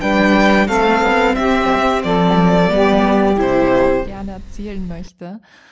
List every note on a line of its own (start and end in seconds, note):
0.00 0.68 G3
0.00 0.68 D4
0.00 0.66 B4
0.00 0.67 G5
0.66 1.01 A3
0.66 2.68 C4
0.66 1.34 A4
0.66 1.35 F5
1.01 1.35 B3
1.35 2.03 C4
1.35 2.04 G4
1.35 2.02 E5
2.03 2.71 F3
2.03 2.72 A4
2.03 3.37 D5
2.68 3.37 G3
2.68 3.36 B3
2.68 4.08 G4
3.36 4.04 C3
3.36 4.03 E4
3.36 4.08 C5